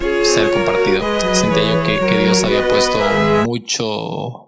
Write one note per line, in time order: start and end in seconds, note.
0.00 0.23 C#4
0.00 0.74 F4
0.00 0.52 G#4
0.00 0.97 C#5
0.24 0.49 C4
0.50 0.99 A#3
0.50 0.99 A#4
0.74 0.99 F#4
0.99 1.22 G#3
0.99 1.96 G#4
0.99 1.98 B4
0.99 1.49 D#5
1.22 1.47 F#3
1.48 1.98 E3
1.48 2.49 C#5
1.96 2.48 F#3
1.96 2.96 F#4
1.96 2.45 A#4
2.45 2.96 B3
2.45 3.44 B4
2.45 2.99 D#5
2.96 3.21 A#3
2.96 3.46 G#4
2.96 3.46 E5
3.21 3.46 G#3